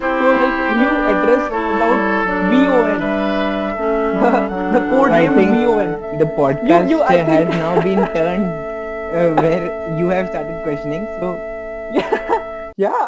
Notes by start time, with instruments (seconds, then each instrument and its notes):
0.00 bassoon C4, clarinet E4, oboe G4, flute C5
0.74 bassoon B3, clarinet D4, flute D5
1.49 bassoon A3, clarinet E4, oboe A4, flute C#5
1.88 bassoon G3
2.24 bassoon F#3, clarinet D4, flute D5
2.99 bassoon G3, oboe B4, flute E5
3.73 bassoon A3, clarinet C#4, oboe A4
4.13 bassoon G3
4.48 bassoon F#3, clarinet D4, flute F#5
4.86 bassoon E3
5.26 bassoon D3
5.99 bassoon A3, clarinet C#4, flute E5